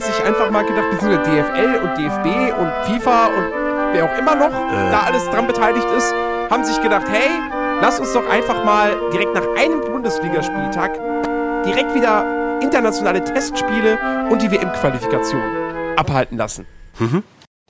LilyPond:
<<
  \new Staff \with { instrumentName = "flute" } { \time 4/4 \tempo 4 = 120 e''8 d''8 c''4 d''4 e''4 | d''4 e''4 c''4 d''4 | e''8 f''8 g''4 a''8 g''8 f''4~ | f''4 g''4 gis''4 g''8 f''8 |
dis''4 f''8 dis''8 d''2 | g''2 f''2~ | f''2. g''4 | e''2 c''4 b'4 | }
  \new Staff \with { instrumentName = "oboe" } { \time 4/4 c''8 b'8 a'4 g'2~ | g'8 a'8 b'4 a'4. g'8~ | g'4 c''2 d''4~ | d''4 ais'4 c''4 d''4 |
c''2 ais'2~ | ais'1~ | ais'2~ ais'8 gis'8 g'4~ | g'8 a'8 b'4 a'4. gis'8 | }
  \new Staff \with { instrumentName = "clarinet" } { \time 4/4 a'4 e'4 d'4 c'4 | b2 e'4 d'4 | c'8 d'8 e'4 f'2~ | f'4 dis'2 d'4 |
g'4 f'2. | dis'2 d'2~ | d'1 | c'4 b4 e'2 | }
  \new Staff \with { instrumentName = "bassoon" } { \time 4/4 a2 b4 c'4 | g4 gis4 a4 b4 | c'2 f4 ais4~ | ais4 dis'4 c'4 b4 |
c'8 ais8 a4 ais2 | dis8 f8 g8 dis8 ais2~ | ais2. b4 | c'4 gis4 a4 e4 | }
>>